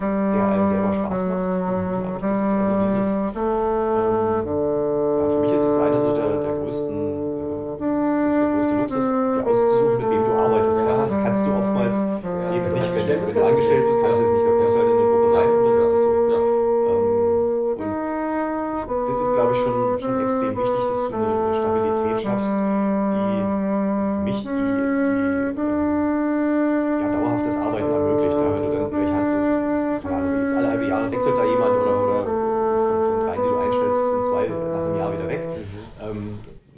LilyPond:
\new Staff \with { instrumentName = "bassoon" } { \time 4/4 \tempo 4 = 54 g4 fis4 g4 a4 | d2. d'4 | c'8 ais8 a4 g4 f4 | ais1 |
dis'4 b4 c'8 b8 a4 | g2 cis'4 d'4~ | d'4 d4 d'4 cis'4 | b4 a4 b4 e4 | }